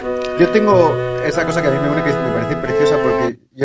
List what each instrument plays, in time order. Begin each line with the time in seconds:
0.00 cello B3, tuba B3, viola F#4, clarinet D#5
0.71 tuba B2
1.31 tuba E3, viola G#4, clarinet E5
2.64 tuba A3, cello C4, viola A4